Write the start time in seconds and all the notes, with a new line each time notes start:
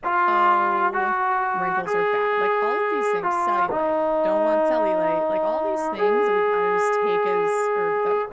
0.03 F4
0.93 F#4
1.86 G#4
3.23 F4
3.71 D#4
5.97 G#4